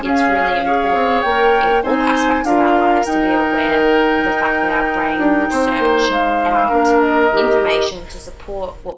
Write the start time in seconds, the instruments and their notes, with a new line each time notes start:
0.00 clarinet C#4, bassoon C#4, oboe G#4
0.07 flute F5
0.65 clarinet G#4, oboe C#5
0.93 bassoon C4
1.21 bassoon A#3, clarinet A#4, flute G5
1.82 bassoon C4, clarinet D#4, oboe C5, flute G#5
2.43 bassoon D4, clarinet F4, oboe A#4, flute F5
3.05 clarinet D#4, bassoon D#4, flute G5
3.68 bassoon D#3
4.25 bassoon D#4
5.18 bassoon D4
5.50 bassoon C4, oboe C5
5.79 bassoon A#3
6.09 bassoon G#3, flute F5
6.68 bassoon A#3, clarinet D4, oboe A#4
7.00 flute D#5
7.31 bassoon D#3, clarinet G4